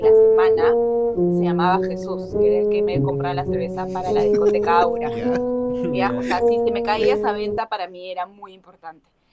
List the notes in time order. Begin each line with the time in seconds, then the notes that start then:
0.01 A3
0.57 A#3
1.16 F3
1.71 F#3
2.33 G#3
2.94 C#3
3.46 F#3
4.08 G#3
4.65 A#3
5.22 B3
6.38 A#3
6.97 G#3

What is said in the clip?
la semana, se llamaba Jesús, que era el que me compraba la cerveza para la discoteca Aura. Ya. ¿ya? Ya. O sea, si se me caía esa venta, para mí era muy importante.